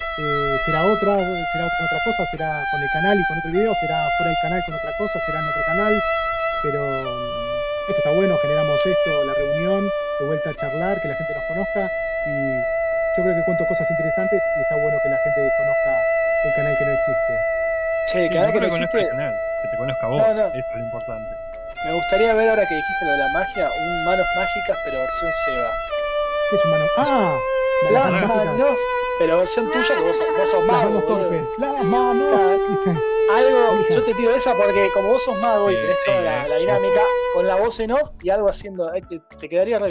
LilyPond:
\new Staff \with { instrumentName = "violin" } { \time 4/4 \tempo 4 = 51 e''4 f''4 g''4 f''4 | e''2 d''2~ | d''4 e''2.~ | e''1~ |
e''2~ e''8 f''8 g''4 | f''4 e''4 d''4 c''4 | b'4 a'2 g'4 | a'4 b'4 cis''4 b'4 | }